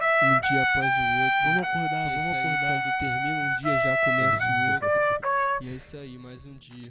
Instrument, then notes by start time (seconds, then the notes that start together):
trumpet
0.00 E5
0.42 F#5
0.82 G5
1.62 F#5
3.63 E5
4.39 F#5
4.81 D5
5.23 C#5